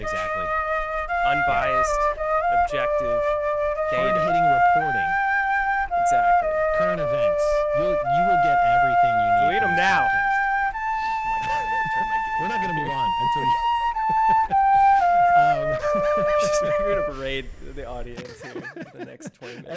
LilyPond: \new Staff \with { instrumentName = "flute" } { \time 4/4 \tempo 4 = 112 dis''2 f''4 dis''8 d''8 | dis''8 f''8 d''2 dis''4 | f''4 g''2 f''4 | dis''4 d''2 f''4~ |
f''4.~ f''16 g''2~ g''16 | a''1 | ais''2 a''4 g''4 | f''4 dis''8 d''2~ d''8 | }